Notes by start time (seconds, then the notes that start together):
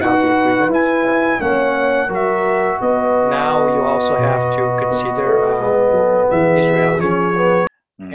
0.00 D#4 F#4 B4 F#5
0.67 E4 G#5
1.39 A#3 C#4 C#5 F#5
2.07 F#3 F#4 A#4
2.14 E5
2.81 B3 B4 D#5
4.17 B2
4.90 B3
5.25 A3
5.59 G#3 B3
5.91 F#3 A4
6.30 E3 G#4 E5
6.97 F3 C#4 C#5
7.34 B3